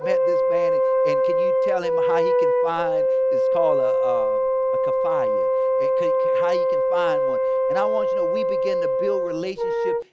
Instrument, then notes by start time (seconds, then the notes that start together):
horn
0.00 C5
1.82 B4
2.76 C5
9.57 A#4